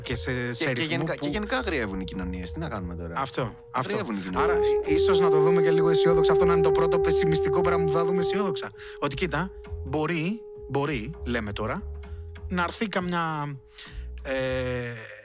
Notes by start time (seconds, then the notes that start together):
0.00 A#4
4.34 G#4
4.85 G4
8.70 G#4